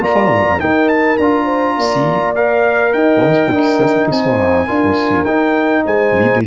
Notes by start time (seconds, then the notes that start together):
0.00 A#3 F4 D5 A#5
0.59 D#4 A#4 G5
0.88 A5
1.17 D4 F4 A#5
1.44 C5
1.77 A#3 D5
2.35 A#4 F5
2.92 D#4 D#5 G5
3.49 D4 D#4 A#4
4.10 C4 C5 G#5
4.66 D4 F4 A#4
5.25 D#4 G5
5.84 G#3 C5 G#5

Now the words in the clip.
eu falo. É, se vamos supor que se essa pessoa A fosse líder